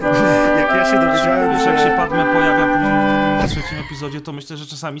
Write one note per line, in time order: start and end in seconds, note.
0.00 0.68 B3
0.00 0.67 D4
0.00 1.40 G4
0.00 0.68 D5
0.67 2.07 C4
0.67 1.38 C4
0.67 1.35 E5
1.35 2.07 A3
1.35 2.10 A4
1.35 2.05 F#5
2.07 2.76 B3
2.07 3.46 D4
2.07 2.80 G4
2.07 3.46 G5
2.80 3.46 G3
2.80 3.46 B4